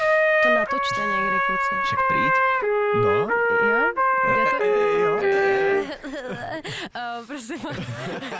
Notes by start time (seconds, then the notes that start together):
0.00 D#5
0.67 C#5
1.96 C5
2.62 G#4
3.28 A#4
3.96 C5
4.59 G#4
5.21 G4